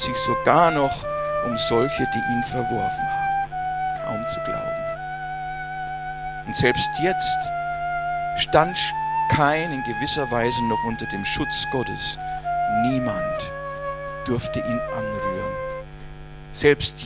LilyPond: \new Staff \with { instrumentName = "flute" } { \time 4/4 \tempo 4 = 121 c''4 f''4 d''4 e''4 | g''4 fis''4 g''4 fis''4 | e''2 fis''2~ | fis''4 gis''4 fis''4 f''4~ |
f''4 fis''8 gis''8 a''4 gis''4~ | gis''4 ais''4 gis''2~ | gis''8 fis''8 f''4 dis''4 cis''4~ | cis''4 dis''4 c''2 | }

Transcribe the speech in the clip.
sich sogar noch um solche, die ihn verworfen haben. Kaum zu glauben. Und selbst jetzt stand kein in gewisser Weise noch unter dem Schutz Gottes. Niemand durfte ihn anrühren. Selbst